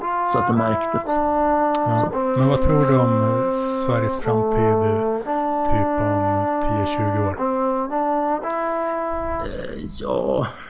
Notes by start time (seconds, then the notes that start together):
0.00 F4
0.56 E4
1.05 D4
2.12 C4
4.22 A3
5.25 D4
7.37 C4
7.89 D4
8.43 E4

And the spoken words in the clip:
så att det märktes. Ja. Men vad tror du om eh, Sveriges framtid eh, typ om 10-20 år? Eh, ja,